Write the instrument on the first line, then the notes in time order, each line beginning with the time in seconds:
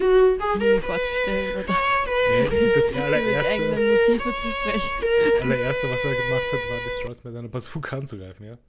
viola
0.00 F#4
0.39 G#4
0.60 A#4
0.82 B4
1.67 C#5
2.06 B4
2.50 A#4
2.93 B4
3.76 A#4
4.19 C#5
5.01 A#4
5.41 B4